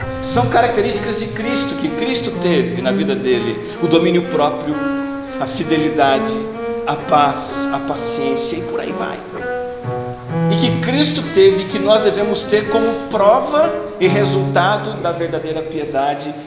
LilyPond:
\new Staff \with { instrumentName = "double bass" } { \time 4/4 \tempo 4 = 128 c'2 gis4 cis'4 | ais4 f4 g4 gis4 | ais4 c'4 cis'4~ cis'16 c'8. | ais4 a4 ais4 c'4 |
cis'4 ais2 fis4 | b4 b,4 e2 | e'8 dis'8 cis'8 b8 ais8 c'8 cis'4 | fis4 gis4 cis2 | }